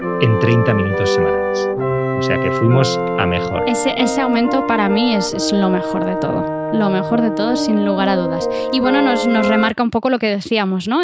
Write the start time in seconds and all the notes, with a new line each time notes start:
0.00 F3 C4 A4 D5
0.88 G3 B3 G4
1.76 C3 C4 E5
2.66 F3 A4 F5
3.52 A#3 D4 A#4
3.96 C4 D#4
4.43 D4 F4
4.85 A#3 D4
5.31 D#4 G5
6.20 D#3
7.09 D#4
7.52 D4
7.97 C4 C5
8.38 A#3
8.81 G#3 D4 F5
9.27 C4